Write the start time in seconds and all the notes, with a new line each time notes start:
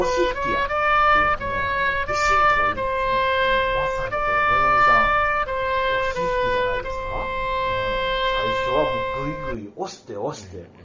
0.00 B4
0.34 C#5
0.68 D5
1.39 C#5
2.06 D5
2.76 C5
4.10 D5
5.46 C5
6.14 B4
6.84 C5